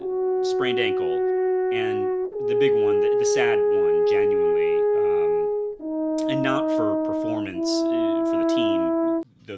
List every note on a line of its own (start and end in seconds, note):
0.00 2.31 F#4
2.31 5.77 G#4
5.80 7.53 D#4
7.53 9.23 E4